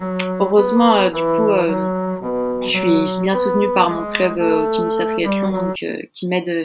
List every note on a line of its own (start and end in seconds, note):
0.00 0.54 F#3
0.55 1.10 B3
1.12 1.66 E3
1.66 2.20 F#3
2.20 2.72 B2
2.72 3.28 F#3
3.31 3.86 B3
3.88 4.38 G#3
4.38 5.20 A3
5.23 5.51 G3
5.51 5.76 F#3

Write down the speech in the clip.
heureusement, du coup je suis bien soutenue par mon club euh, Optimista Triathlon donc, euh, qui m'aide euh,